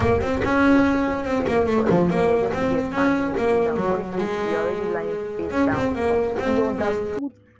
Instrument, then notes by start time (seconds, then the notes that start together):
double bass
0.00 A#3
0.21 C4
0.43 C#4
1.24 C4
1.47 A#3
1.66 A3
1.89 F3
2.09 A#3
2.53 C4
2.91 C#4
3.37 A#3
3.76 F#3
4.17 G#3
5.51 C#4
5.74 C4
5.95 A#3
6.39 C4
6.78 G#3